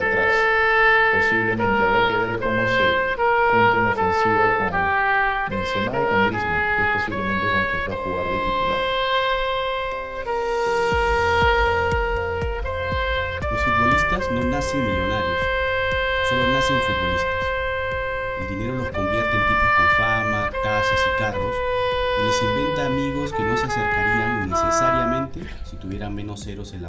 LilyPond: \new Staff \with { instrumentName = "oboe" } { \time 4/4 \tempo 4 = 76 a'2 ais'4 c''4 | ais'4 a'4 g'4 c''8 ais'8 | gis'4 cis''4 c''2~ | c''4 ais'2. |
c''4 d''4 c''2~ | c''1 | d''2 c''4 b'4~ | b'4. a'8 gis'4 e'4 | }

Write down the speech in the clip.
atrás. Posiblemente habrá que ver cómo se junta en ofensiva con Benzema y con Griezmann, que es posiblemente con quien va a jugar de titular. Los futbolistas no nacen millonarios, solo nacen futbolistas. El dinero los convierte en tipos con fama, casas y carros y les inventa amigos que no se acercarían necesariamente si tuvieran menos ceros en la